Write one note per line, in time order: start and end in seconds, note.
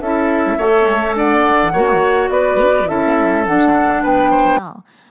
0.00 0.57 C#4
0.00 0.59 E4
0.00 0.57 A4
0.00 1.16 E5
0.57 1.14 A3
0.57 1.74 A4
0.57 1.15 C#5
1.14 1.72 D4
1.14 1.72 D5
1.14 2.30 F#5
1.72 2.28 A#3
1.72 2.86 F#4
1.72 2.30 C#5
2.28 2.86 B3
2.28 2.88 B4
2.28 2.87 D5
2.86 3.47 C#4
2.86 3.44 E4
2.86 4.02 A4
2.86 3.45 E5
3.46 4.59 D4
3.46 4.04 D4
3.46 4.03 F#5
4.02 4.59 B3
4.02 4.30 B4
4.02 4.59 G5
4.30 4.59 C5